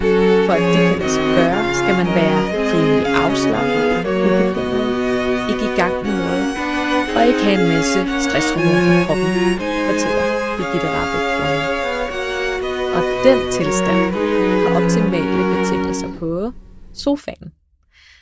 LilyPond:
<<
  \new Staff \with { instrumentName = "violin" } { \time 4/4 \tempo 4 = 119 a'4 cis''4 dis''4 f''4 | dis''2 f''8 dis''8 f''4 | cis''4 dis''2. | fis''2. f''4 |
fis''4 gis''4 ais''4 gis''4~ | gis''4 f''2. | fis''4 dis''2 cis''4 | b'2 ais'2 | }
  \new Staff \with { instrumentName = "violin" } { \time 4/4 fis'4 gis'4 fis'4 f'4 | ais'4 gis'4. fis'8 gis'4 | fis'1~ | fis'4 b'4 gis'2 |
cis''2. c''4~ | c''4 cis''2.~ | cis''4 b'2 ais'4 | gis'2 fis'2 | }
  \new Staff \with { instrumentName = "viola" } { \time 4/4 cis'2 c'4 cis'4~ | cis'4 c'4 cis'4 b4 | ais4 b2. | cis'4 d'4 dis'4 cis'4~ |
cis'8 dis'8 f'4 fis'8 f'8 dis'4 | gis'1 | fis'2.~ fis'8 e'8 | dis'4 cis'2. | }
  \new Staff \with { instrumentName = "cello" } { \time 4/4 fis4 f4 dis4 cis4 | fis4 gis4 cis4. dis16 f16 | fis4 b,2 b4 | ais4 b4 c'4 cis'4 |
ais4 f4 fis4 gis4~ | gis4 cis'2~ cis'8 b8 | ais4 b4 b,4 fis4 | gis8 fis8 f4 fis2 | }
>>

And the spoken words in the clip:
For at det kan lade sig gøre, skal man være rimelig afslappet, ubekymret, ikke i gang med noget, og ikke have en masse stresshormon i kroppen, fortæller Birgitte Rabeck Kornum. Og den tilstand har optimale betingelser på sofaen.